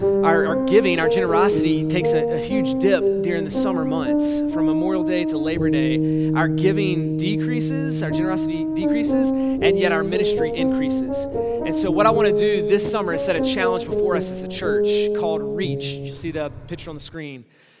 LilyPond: \new Staff \with { instrumentName = "tuba" } { \time 4/4 \tempo 4 = 119 g4 c'4 ais8 gis8 dis4 | ais4 c'4 g4 c'4 | d'4 dis'2 dis4~ | dis1 |
dis'4. d'8 c'4 g4 | gis8 ais8 c'4 cis'8 ais8 dis'8 dis8 | gis2 cis'8 c'8 ais8 gis8 | fis4 gis2 cis4 | }